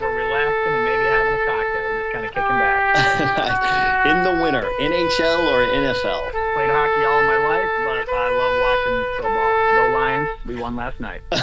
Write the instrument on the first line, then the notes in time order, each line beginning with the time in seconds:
oboe
0.00 A4
2.34 G4
3.46 F#4
4.62 B4
6.33 A4
8.07 B4
9.23 A4